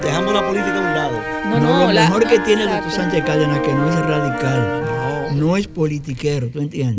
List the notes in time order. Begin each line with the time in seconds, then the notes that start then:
0.00 C4 G4 C5 D#5
0.53 D4 F4 A#4 F5
1.06 D#4 G5
2.16 D4 F4 G#5
2.69 D#4 G5
2.95 D4
3.22 C4 C5
3.50 A#3
3.75 G#3 F5
4.29 A#3 D4 A#4
4.79 D#3 A#3 G5